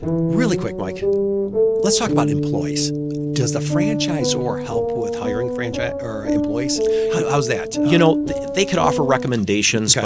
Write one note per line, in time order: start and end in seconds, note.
0.02 0.51 E3
0.51 1.00 F#3
1.00 1.51 G3
1.53 2.04 A3
2.05 3.69 D3
3.69 4.19 D4
4.19 4.69 B3
4.71 5.21 A#3
5.21 5.72 B3
5.72 6.23 C#4
6.25 6.76 D4
6.76 7.74 A3
7.74 8.25 D4
8.26 8.77 C#4
8.79 9.27 B3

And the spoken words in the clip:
Really quick, Mike. Let's talk about employees. Does the franchisor help with hiring franchise or employees? How, how's that? You Uh, know, th- they could offer recommendations, Okay.